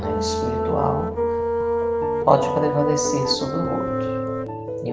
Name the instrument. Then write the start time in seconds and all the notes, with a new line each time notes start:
bassoon
0.00 A3
1.15 A#3
2.25 B3
3.37 C4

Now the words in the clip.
nem o espiritual, pode prevalecer sobre o outro. E